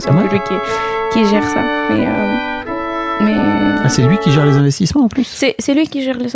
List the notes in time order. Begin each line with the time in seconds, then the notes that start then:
0.00 C#4 G#4 C#5 E5
0.65 A3 A4
1.31 D4 D5 F#5
1.97 B3 D4 B4 G5
2.63 C#4 E4 A4 E5
3.28 D4 F#5
3.97 A3 C#4 E5
4.27 G4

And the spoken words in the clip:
C'est un Ouais. peu lui qui, qui gère ça. Mais, mais Ah, c'est lui qui gère les investissements en plus c'est lui qui gère les